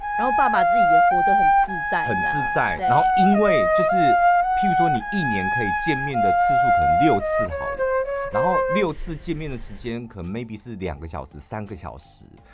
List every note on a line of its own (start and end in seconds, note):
0.00 0.55 G#5
0.55 1.10 F5
1.10 1.65 G5
1.67 2.78 G#5
2.79 3.34 F#5
3.34 3.88 D#5
3.88 4.42 F5
4.42 4.97 F#5
4.99 6.10 G#5
6.12 7.19 F5
7.19 7.47 D#5
7.49 7.77 C#5
7.77 8.04 C5
8.04 8.32 C#5
8.32 8.88 C5